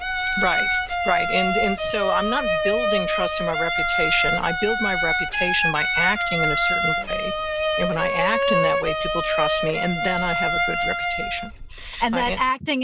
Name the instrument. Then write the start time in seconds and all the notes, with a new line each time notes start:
violin
0.00 F#5
0.89 F5
1.77 D#5
3.52 F5
4.42 F#5
5.32 G#5
5.74 F#5
6.15 F5
7.07 D#5
7.98 C#5
8.83 D#5
9.73 F5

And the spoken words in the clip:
Right, right. And and so I'm not building trust in my reputation. I build my reputation by acting in a certain way. And when I act in that way, people trust me and then I have a good reputation. And that uh, acting